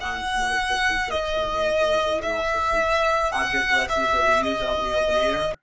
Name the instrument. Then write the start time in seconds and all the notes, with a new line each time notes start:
violin
0.00 F#5
1.10 D#5
2.22 E5
3.32 F#5
3.89 E5
4.42 D#5